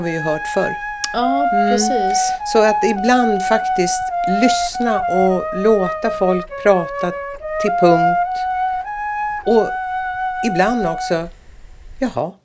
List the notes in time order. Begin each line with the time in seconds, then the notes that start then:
0.00 G#5
1.18 F5
1.78 F#5
2.38 G#5
2.94 F#5
4.10 F5
4.72 F#5
5.02 F5
5.28 D#5
6.49 C#5
7.40 D#5
7.66 F5
8.24 F#5
8.83 G#5
9.43 F#5